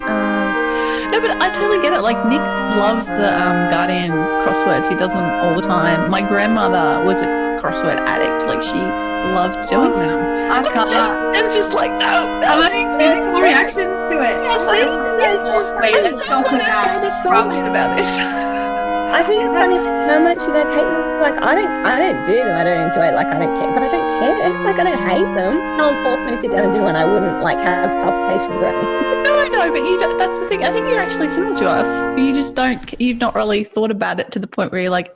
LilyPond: <<
  \new Staff \with { instrumentName = "flute" } { \time 4/4 \tempo 4 = 59 c''4. d''8 dis''4 f''4 | g''4 f''8 dis''8 f''4. dis''8~ | dis''8 f''2 dis''4 f''8~ | f''4. dis''2~ dis''8 |
f''4 fis''4 f''4 fis''8 f''8 | dis''4 gis''4 f''4 g''4 | gis''2 fis''4 f''4 | dis''4 cis''4 c''8 ais'4. | }
  \new Staff \with { instrumentName = "oboe" } { \time 4/4 g'4 gis'4 ais'4 gis'4 | g'4 c''8 ais'8 c''8 ais'8 gis'8 g'8~ | g'8 c''4 ais'8 gis'8 fis'4 b'8~ | b'8 ais'8 gis'8 fis'2~ fis'8 |
gis'4 ais'4 b'4 ais'8 gis'8 | fis'4 gis'2 cis''4~ | cis''4 c''4 ais'4 gis'8 ais'8 | c''4 ais'4 a'4 f'4 | }
  \new Staff \with { instrumentName = "clarinet" } { \time 4/4 dis'4. f'8 ais8 c'8 d'4 | dis'2~ dis'8 d'4 dis'8~ | dis'4. d'4 dis'4.~ | dis'8 d'4 ais2~ ais8 |
b4 cis'4. dis'8 cis'4 | dis'2 cis'4. dis'8 | f'4 dis'4 cis'8 dis'8 f'4~ | f'2 dis'8 cis'4. | }
  \new Staff \with { instrumentName = "bassoon" } { \time 4/4 c'8 ais8 gis4 g4 f4 | dis4 gis8 g8 gis8 ais4 c'8 | ais8 gis4 ais4 b8 ais8 gis8~ | gis8 ais4 dis2~ dis8 |
gis4 fis4 gis4 ais4 | b4 c'4 cis'4 ais4 | f8 g8 gis4 ais8 c'8 cis'4 | a4 ais4 f4 ais,4 | }
>>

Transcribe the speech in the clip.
Uh, no, but I totally get it. Like Nick loves the um, Guardian crosswords. He does them all the time. My grandmother was a crossword addict. Like she loved doing oh, them. I can't. I'm just like, no, no. I'm having physical reactions to it. Yeah, see? Wait, let's talk about, about this. I think it's funny like how much you guys hate them. Like I don't I don't do them. I don't enjoy it. Like I don't care. But I don't care. Like I don't hate them. No one forced me to sit down and do one. I wouldn't like have palpitations or anything. No, no, but you that's the thing. I think you're actually similar to us. You just don't you've not really thought about it to the point where you're like,